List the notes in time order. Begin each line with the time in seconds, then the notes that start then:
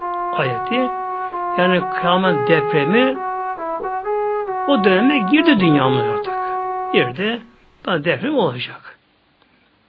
0.00 F4
0.45 F#4
1.31 F4
1.79 F#4
2.23 G#4
3.14 F#4
3.57 E4
3.82 F#4
4.04 G#4
4.46 F#4
5.35 E4
5.60 F#4
5.81 G#4
6.25 F#4